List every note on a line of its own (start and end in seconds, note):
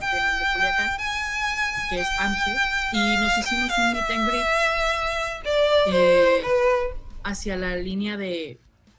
0.00 0.98 G5
0.98 1.96 G#5
1.96 2.94 G5
2.94 3.43 F5
3.45 3.69 G5
3.69 3.93 F5
3.93 5.41 E5
5.45 5.91 D5
5.91 6.40 C5
6.42 6.92 B4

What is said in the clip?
estoy en el de Culiacán, que es AMGE, y nos hicimos un meet and greet eh, hacia la línea de,